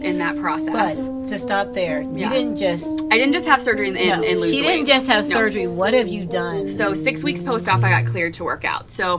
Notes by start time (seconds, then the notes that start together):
0.00 D4
0.46 D#4
0.95 C4
1.39 B3
1.86 C4
2.31 D4
2.81 D#4
3.25 B3
3.71 C4
3.95 A#3
4.16 A3
4.65 A#3
4.87 C4
5.10 D4
5.36 C4
5.56 A#3
5.81 A3
6.02 F3
6.29 A#3
6.50 G3
6.75 D#3
7.21 F3
7.71 A#2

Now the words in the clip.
in that process. But to stop there, you Yeah. didn't just. I didn't just have surgery and, and, no, and lose she weight. didn't just have No. surgery. What have you done? So six weeks post op, I got cleared to work out. So